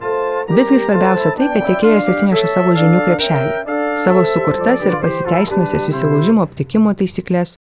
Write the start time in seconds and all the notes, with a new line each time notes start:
0.00 A3 F4 C5 A5
0.47 G3 G4 A#4 A#5
0.91 A3 F4 C5 A5
1.15 E4
1.35 B3 D4 D5 G5
1.61 C#4 E4
1.82 D4 F4 F5
2.05 G4
2.29 A3 A4 C#5 E5
2.74 D4 D5 F5
3.17 C#4 A#4 E5 G5
3.65 D4 A4 D5 F5
4.09 A3 C5 E5
4.35 G3
4.57 F3 D5
4.78 D3 G4 B4
4.91 F4
4.98 E3 G4 C5
5.25 F3 F4 A4
5.34 E4
5.47 G3 D4 G4 B4
5.90 C3 E4 C5